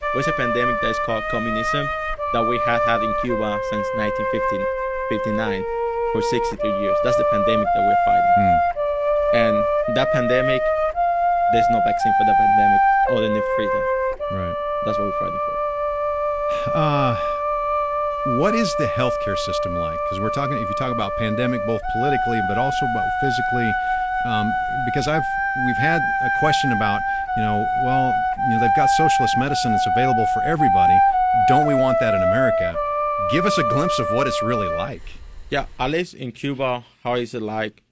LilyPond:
\new Staff \with { instrumentName = "flute" } { \time 4/4 \tempo 4 = 55 d''4 dis''4 d''4 c''4~ | c''4 ais'4 d''4 f''4 | d''4 dis''4 f''4 g''4 | c''4 d''2.~ |
d''1 | fis''2. g''4~ | g''4 fis''4 g''4 fis''4 | g''8 fis''8 e''4 d''2 | }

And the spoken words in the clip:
It's a pandemic that is called communism that we had had in Cuba since 1959 for 63 years. That's the pandemic that we're fighting. Hmm. And that pandemic, there's no vaccine for the pandemic other than freedom. Right. That's what we're fighting for. Uh, what is the healthcare system like? Because we're talking, if you talk about pandemic, both politically but also about physically, um, because I've we've had a question about, you know, well, you know, they've got socialist medicine that's available for everybody. Don't we want that in America? Give us a glimpse of what it's really like. Yeah, at least in Cuba, how is it like?